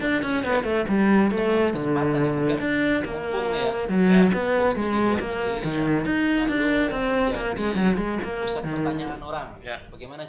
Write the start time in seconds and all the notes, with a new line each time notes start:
0.00 D4
0.22 C#4
0.43 B3
0.63 A3
0.88 G3
1.30 A3
1.73 D3
2.59 D4
3.04 A#3
3.88 F#3
4.33 B3
4.75 G#3
5.19 A#3
5.64 D#3
6.05 D#4
6.48 D4
6.91 C4
7.34 A#3
7.57 G#3
7.75 F#3
7.97 G#3
8.23 A#3
8.63 D#3